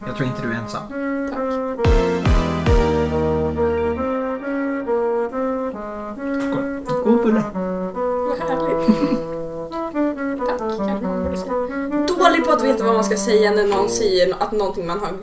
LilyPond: \new Staff \with { instrumentName = "bassoon" } { \time 4/4 \tempo 4 = 136 gis2 cis'4 c'4 | ais4 gis4 ais4 dis4 | ais4 c'4 cis'4 ais4 | c'4 gis4 cis'4. b8 |
ais8 gis8 fis4 b4 e4~ | e2 e'8 d'8 cis'8 b8 | a8 g8 fis4 b8 cis'8 d'8 cis'8 | b8 a8 g2 ais,4 | }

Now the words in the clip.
Jag tror inte du är ensam. Tack. Skål. God bulle. Vad härligt. Tack, kanske man borde säga. Dålig på att veta vad man ska säga när någon säger att någonting man har